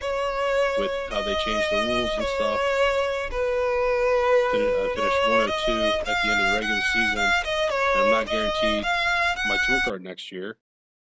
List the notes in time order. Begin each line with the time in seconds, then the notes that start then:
0.01 C#5
1.10 D#5
2.19 C#5
3.31 B4
4.96 C#5
5.47 D#5
6.05 F5
6.61 F#5
7.16 F5
7.43 D#5
7.69 C#5
8.26 D#5
8.82 F5
9.36 F#5